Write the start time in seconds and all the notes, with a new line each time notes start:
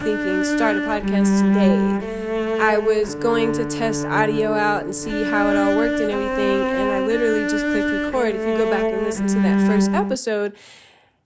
0.00 D4
1.02 G3
2.00 A3
3.07 D3
5.09 D4
6.10 C4
7.10 D4
8.13 A3
9.16 G3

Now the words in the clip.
thinking start a podcast today. I was going to test audio out and see how it all worked and everything. And I literally just clicked record. If you go back and listen to that first episode,